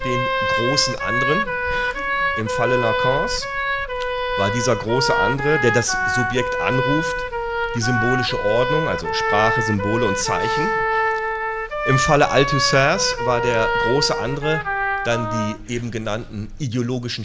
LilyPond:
\new Staff \with { instrumentName = "oboe" } { \time 4/4 \tempo 4 = 123 c''2 cis''4 b'4 | cis''4 b'2 cis''4 | b'2 ais'4 gis'4 | fis'4 b'2 ais'4 |
fis'4 b'4. a'4. | b'4 a'2. | d''4 cis''4. b'8 ais'4~ | ais'4. gis'8 g'4 dis'4 | }